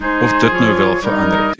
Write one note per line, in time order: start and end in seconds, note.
0.00 0.51 G#3
0.00 0.50 D#4
0.00 1.03 G#4
0.00 0.54 C5
0.50 1.02 F3
0.50 1.02 F4
0.50 1.05 C#5
1.02 1.53 G3
1.02 1.54 D#4
1.02 1.54 A#4
1.02 1.54 D#5